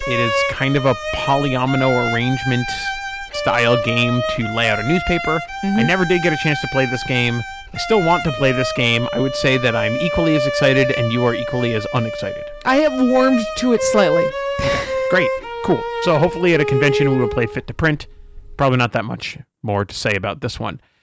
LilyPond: \new Staff \with { instrumentName = "violin" } { \time 4/4 \tempo 4 = 109 cis''4 dis''2 f''4 | g''2 d''4 dis''4 | f''2 g''2~ | g''2 f''4 dis''4 |
d''1~ | d''2. dis''4~ | dis''4 c''4 cis''4 c''4 | ais'2 gis'2 | }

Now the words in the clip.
It is kind of a polyomino arrangement style game to lay out a newspaper. I never did get a chance to play this game. I still want to play this game. I would say that I'm equally as excited and you are equally as unexcited. I have warmed to it slightly. Great. Cool. So hopefully at a convention we will play Fit to Print. Probably not that much more to say about this one.